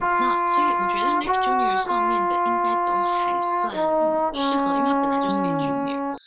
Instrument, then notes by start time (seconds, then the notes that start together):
trombone
0.01 F4
1.27 F#4
1.86 F4
3.73 D#4
4.33 C#4